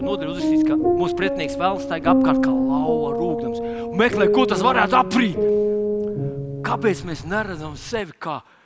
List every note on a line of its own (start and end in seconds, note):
0.00 0.39 C#4
0.39 0.80 D#4
0.83 1.21 F4
1.21 2.03 C#4
2.05 2.85 C4
2.85 4.08 A#3
4.11 4.50 G#3
4.50 5.32 F#3
5.35 6.16 G#3
6.16 6.98 C#3